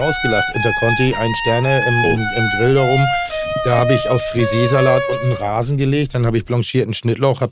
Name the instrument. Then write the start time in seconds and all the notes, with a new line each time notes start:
violin
0.00 F#5
0.53 G#5
1.10 A#5
1.63 G#5
2.16 F#5
2.75 F5
3.30 D#5
4.38 C#5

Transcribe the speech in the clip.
ausgelacht. Interconti, ein Sterne im, Oh. im, im Grill darum. Da habe ich aus Frisee-Salat und einen Rasen gelegt, dann habe ich blanchierten Schnittlauch, habe